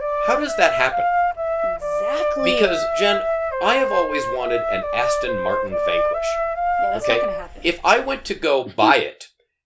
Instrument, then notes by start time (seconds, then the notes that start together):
flute
0.00 D5
0.46 E5
0.90 F5
1.36 E5
1.80 D5
2.65 E5
3.51 C5
4.39 E5
4.82 D5
5.25 C5
5.70 D5
6.13 E5
6.55 F5
7.00 D5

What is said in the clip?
How does that happen? Exactly Because, Jen, I have always wanted an Aston Martin Vanquish. yeah that's okay, not gonna happen If I went to go buy it,